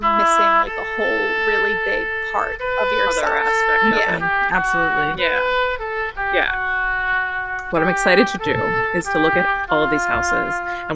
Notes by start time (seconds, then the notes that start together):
0.02 E4
0.65 A4
2.59 B4
3.24 A4
4.19 G4
4.53 F#4
5.18 B4
5.79 A4
6.16 G4
6.45 F#4
7.75 G4
8.39 A4
9.04 G4
9.67 F4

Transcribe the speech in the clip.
missing like a whole really big part of yourself Other aspect. Of Yeah. it. Mhm. absolutely. Yeah. Yeah. What I'm excited to do is to look at all of these houses, and